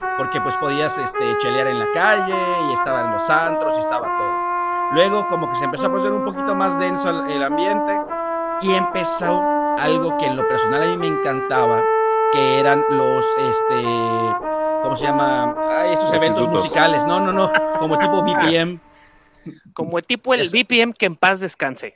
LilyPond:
\new Staff \with { instrumentName = "trombone" } { \time 4/4 \tempo 4 = 104 fis'2 gis'4. fis'8 | f'4 e'4 dis'4 f'4~ | f'2 c'4 cis'4~ | cis'4 d'4 e'4 f'8 e'8 |
d'4 c'8 d'8 a'4 g'4 | a'1 | f'4 dis'4 d'4 dis'4~ | dis'4 d'4 dis'4 d'4 | }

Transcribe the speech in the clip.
porque pues podías este, chelear en la calle y estaban en los antros y estaba todo. Luego como que se empezó a poner un poquito más denso el, el ambiente y empezó algo que en lo personal a mí me encantaba, que eran los, este, ¿cómo se llama? Ay, estos eventos musicales. No, no, no, como tipo BPM. Como el tipo el BPM que en paz descanse.